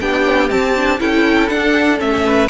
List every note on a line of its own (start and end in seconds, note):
0.00 0.50 B3
0.00 0.50 D4
0.00 1.00 G4
0.00 0.50 G5
0.50 0.99 C4
0.50 0.75 C4
0.50 0.99 A5
0.75 0.99 D4
0.99 1.49 C#4
0.99 1.48 E4
0.99 2.24 A4
0.99 1.48 G5
1.48 1.97 D4
1.48 2.00 D4
1.48 1.98 F#5
1.97 2.48 A3
1.97 2.47 C#4
1.97 2.48 E5
2.25 2.48 B4